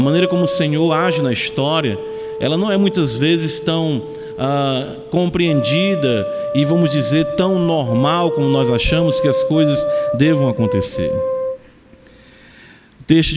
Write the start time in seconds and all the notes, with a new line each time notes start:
0.00 C#5
0.69 B4
1.36 A4
5.44 D5
7.84 C5
8.16 A#4
8.86 C5
9.52 D5
10.23 C5
10.55 B4
10.92 C5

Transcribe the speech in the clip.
maneira como o Senhor age na história, ela não é muitas vezes tão ah, compreendida e, vamos dizer, tão normal como nós achamos que as coisas devam acontecer texto